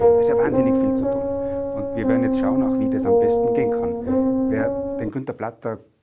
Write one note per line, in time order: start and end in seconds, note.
0.00 0.48 A#3
0.52 1.01 C4
1.01 2.02 C#4
2.02 3.04 C4
3.04 4.05 A#3
4.07 4.56 C4
4.56 5.07 C#4